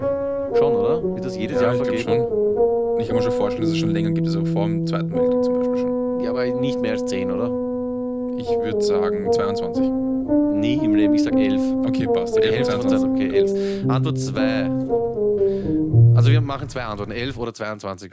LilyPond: \new Staff \with { instrumentName = "tuba" } { \time 4/4 \tempo 4 = 117 cis'4 ais4 fis4 b4 | ais8 gis8 ais4 b4 e4~ | e2 b2~ | b1~ |
b8 ais8 gis4 ais4 c'4 | d'4 dis'8 d'8 c'4. ais8 | a8 b8 c'4 g4 c4 | c'4 ais8 gis8 g8 dis8 ais,4 | }